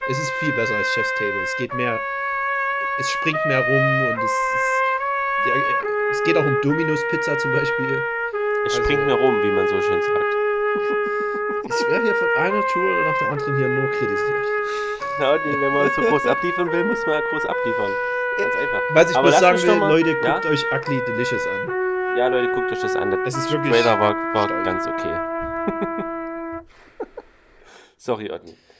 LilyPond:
\new Staff \with { instrumentName = "trumpet" } { \time 4/4 \tempo 4 = 72 c''2 cis''2 | dis''4 c''4 cis''4 gis'4 | ais'2 gis'2~ | gis'2 ais'4 c''4 |
gis'2 cis''2 | ais'4 b'2. | ais'4 b'4 fis'2 | e'1 | }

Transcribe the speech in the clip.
Es ist viel besser als Chef's Table. Es geht mehr, es springt mehr rum und es ist, Der, äh, es geht auch um Dominus Pizza zum Beispiel. Es Also- springt mir rum, wie man so schön sagt. Ich werde hier von einer Tour nach der anderen hier nur kritisiert. Ja, nee, wenn man so groß abliefern will, muss man ja groß abliefern. Ganz einfach. Was ich Aber bloß sagen will, mal- Leute, ja? guckt euch Ugly Delicious an. Ja, Leute, guckt euch das an. Der Es ist wirklich Trailer war, war ganz okay. Sorry, Otten.